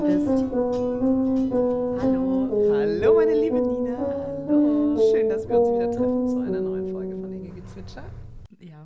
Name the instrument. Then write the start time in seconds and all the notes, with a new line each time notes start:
tuba
0.00 D4
0.26 C4
0.52 B3
1.00 C4
1.51 B3
2.01 C4
2.49 G#3
3.01 A3
3.50 B3
3.97 C#4
4.47 D4
4.95 A3
5.49 A#3
5.96 B3
6.46 F#3